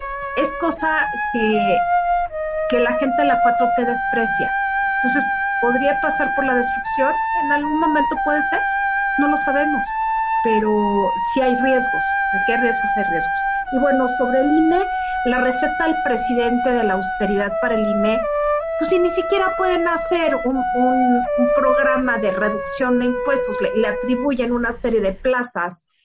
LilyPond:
\new Staff \with { instrumentName = "flute" } { \time 4/4 \tempo 4 = 79 cis''4 gis''4 f''4 dis''4 | f''4 g''2.~ | g''4 a''4 ais''8. g''4~ g''16~ | g''4 a''4 ais''4 g''4~ |
g''2 fis''2~ | fis''2. e''4 | d''8 e''2~ e''8 fis''4 | d''4 cis''4 b'2 | }